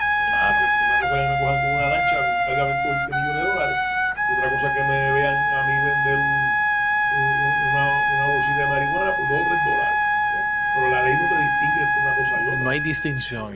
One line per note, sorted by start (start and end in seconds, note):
0.00 1.02 G#5
1.02 3.08 F5
3.11 4.14 F#5
4.15 13.45 G#5